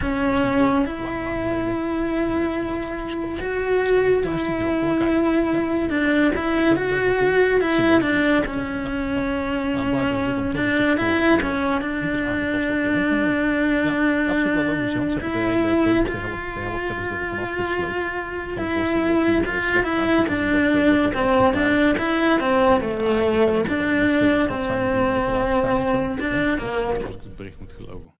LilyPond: \new Staff \with { instrumentName = "cello" } { \time 4/4 \tempo 4 = 71 cis'4 e'2. | fis'4 e'2 d'8 e'8 | fis'4 e'8 d'8 cis'2~ | cis'8 d'8 e'8 cis'8 d'2~ |
d'2 e'4 f'4~ | f'2 e'4 f'8 e'8 | d'4 c'8 d'8 e'8 c'8 a4 | d'4 c'2 d'8 ais8 | }